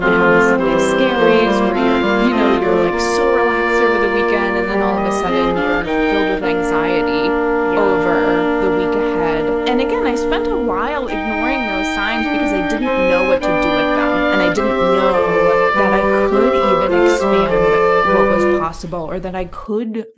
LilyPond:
<<
  \new Staff \with { instrumentName = "oboe" } { \time 4/4 \tempo 4 = 103 f'4 c''2 f''4 | dis''8 d''2.~ d''8~ | d''8 dis''4 f''8 g''4 f''4~ | f''1~ |
f''2. g''4~ | g''2 gis''4 g''4 | f''4 e''4 d''2 | e''4 f''8 e''8 d''2 | }
  \new Staff \with { instrumentName = "saxophone" } { \time 4/4 c'2 f'2~ | f'1 | g'4 gis'4 ais'2~ | ais'1~ |
ais'1~ | ais'2 c''4 d''4~ | d''4 c''2 b'4 | c''2. b'4 | }
  \new Staff \with { instrumentName = "viola" } { \time 4/4 a4 g4 a8 ais8 c'8 ais8 | c'8 a8 ais2.~ | ais4 c'8 d'8 dis'4 d'4~ | d'1~ |
d'2. dis'4~ | dis'2. d'4~ | d'4 g'4 a'4 g'4~ | g'4 f'8 g'8 a'4 g'8 f'8 | }
  \new Staff \with { instrumentName = "bassoon" } { \time 4/4 f4 e4 f8 g8 a8 g8 | a8 f8 ais2. | g4 f4 dis4 ais4~ | ais1~ |
ais2. dis'4~ | dis'4 d'4 c'4 b4~ | b4 c'4 f4 g4 | c'8 b8 a8 g8 f4 g4 | }
>>